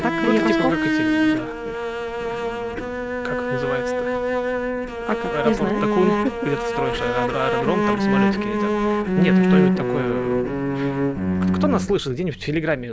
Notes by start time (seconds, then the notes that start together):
0.00 E4
0.70 D#4
1.37 A#3
2.79 B3
4.87 A#3
5.58 G#3
6.26 A#3
6.97 B3
7.30 A#3
7.64 G#3
7.97 G3
8.35 G#3
9.05 F#3
9.75 B2
10.47 C#3
11.16 F#2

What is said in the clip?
так Ну, это типа Евроскоп... как эти, да. э, э, Как называется-то? А как? Аэропорт. Такун, где ты строишь аэро- аэродром, там самолетики летят. Нет, а что-нибудь такое... К- Кто нас слышит, где-нибудь в Телеграме,